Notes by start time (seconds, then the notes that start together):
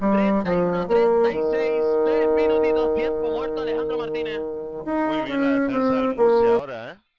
0.00 G3
0.43 F3
0.87 A#3
1.31 D#3
4.85 D#4
5.27 C#4
5.70 C4
6.16 A#3